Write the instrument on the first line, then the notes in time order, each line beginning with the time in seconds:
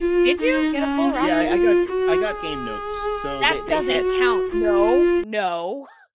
viola
0.00 F4
0.39 D#4
0.75 C#4
1.14 D#4
1.48 F4
1.88 F#4
2.25 G#4
3.74 F#4
4.52 F4